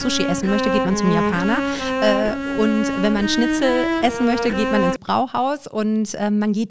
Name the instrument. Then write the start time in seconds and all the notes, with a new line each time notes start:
cello
0.00 C#4
0.46 C4
0.88 G#3
1.34 C#4
1.78 C4
2.28 C#4
3.20 D#4
3.62 E4
4.05 A#3
4.52 C4